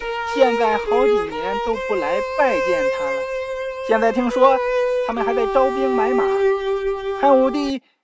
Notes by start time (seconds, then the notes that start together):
0.00 A#4
0.85 G#4
1.31 A#4
1.73 C5
4.29 B4
5.14 G4